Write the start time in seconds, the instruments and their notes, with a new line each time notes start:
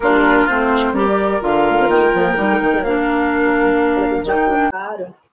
0.00 bassoon A#3, clarinet D4, oboe F4, flute A#4
0.47 bassoon A3, clarinet C4, flute C5
0.92 bassoon G3, clarinet G4, oboe A#4, flute D5
1.40 bassoon D3, clarinet F4, flute F5
1.87 bassoon D#3, flute G5
2.13 bassoon F3
2.35 bassoon G3, clarinet D#4
2.62 bassoon D#3
2.82 bassoon A#3, clarinet D4, flute F5
4.23 bassoon D#3, clarinet D#4, flute G5
4.48 clarinet D4